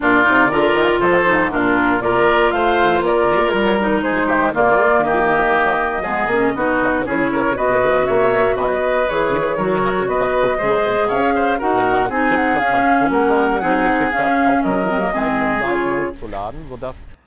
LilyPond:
<<
  \new Staff \with { instrumentName = "flute" } { \time 4/4 \tempo 4 = 119 d''2 c''4 ais'4 | d''4 f''4 d''4 ais'4 | c''4 d''4 dis''2~ | dis''2 cis''4 dis''4 |
e''4 dis''4 cis''2 | dis''2 f''4 fis''4 | gis''8 fis''8 f''4 fis''2 | f''4 dis''2 cis''4 | }
  \new Staff \with { instrumentName = "oboe" } { \time 4/4 f'4 ais'4 a'4 f'4 | ais'4 c''4 ais'2 | gis'8 g'8 f'4 g'2 | gis'4 fis'4 gis'8 ais'8 b'4 |
cis''4 b'2 ais'4 | b'4 c''4 cis''8 c''8 ais'4 | gis'2 ais'4 gis'4~ | gis'4 ais'4 gis'2 | }
  \new Staff \with { instrumentName = "clarinet" } { \time 4/4 d'8 dis'8 f'4. dis'8 d'4 | f'2.~ f'8 dis'8~ | dis'4 ais2. | b8 cis'8 dis'4 e'4 fis'4~ |
fis'2 gis'4 fis'4~ | fis'4 gis'2 fis'4 | dis'4 cis'2 dis'4 | cis'4. c'16 ais16 c'4 f'4 | }
  \new Staff \with { instrumentName = "bassoon" } { \time 4/4 ais,8 c8 d8 dis8 f4 ais,4 | ais4 a4 ais4 g4 | gis4 ais4 dis2 | gis8 ais8 b4 cis'4 b4 |
ais4 b4 e4 fis4 | b4 gis4 cis'4 dis'4 | c'4 cis'4 ais4 c'4 | cis'4 fis4 gis4 cis4 | }
>>